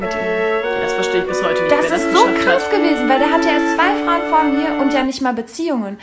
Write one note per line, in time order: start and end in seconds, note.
0.00 0.60 A3
0.00 0.64 A4
0.00 1.26 C#5
0.00 0.63 E5
0.60 1.24 A#3
0.60 1.87 F#4
0.60 1.26 F#5
1.26 1.89 B3
1.26 1.89 B4
1.26 1.89 D5
1.87 2.52 C#4
1.87 2.51 E4
1.87 5.06 A4
1.87 2.52 E5
2.53 3.16 D4
2.53 3.18 D4
2.53 3.15 F#5
3.15 3.79 C#4
3.15 3.79 E4
3.15 3.78 A5
3.78 5.05 D4
3.78 5.06 D4
3.78 5.04 F#5